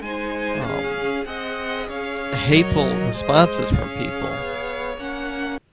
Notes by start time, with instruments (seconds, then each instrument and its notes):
0.00 cello G#3, viola D#4, violin C5 G#5
0.61 viola C#4, cello C#4, violin G#4 F5
1.25 cello C4, viola G#4, violin D#5 F#5
1.87 cello C#4, violin C#5 F5
2.50 cello F#3, viola A#4, violin D#5
3.12 cello G#3, viola G#4, violin C5
3.72 cello C#4, violin C#5 F5
4.36 cello B3
4.97 cello A#3, viola C#4, violin F#5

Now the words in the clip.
um, hateful responses from people,